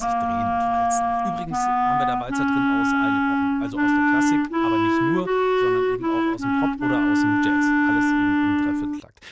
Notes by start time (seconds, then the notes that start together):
0.00 A#3
1.49 B3
2.29 C#4
3.73 D4
4.49 E4
5.23 F#4
5.98 E4
6.37 C#4
6.78 D4